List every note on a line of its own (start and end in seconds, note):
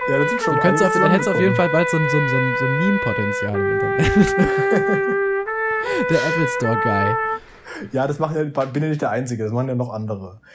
0.00 0.39 B4
0.41 1.17 A4
1.17 3.51 B4
3.53 5.46 G4
5.46 5.84 A4
5.84 6.62 B4
6.63 7.41 A4